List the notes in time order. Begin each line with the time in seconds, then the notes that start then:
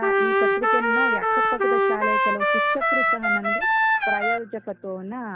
0.01 G4
0.62 A4
0.81 A#4
1.21 A4
1.59 G4
2.00 C5
2.39 D5
2.80 E5
3.22 F5
3.43 E5
3.60 A5
4.00 G5
4.21 F5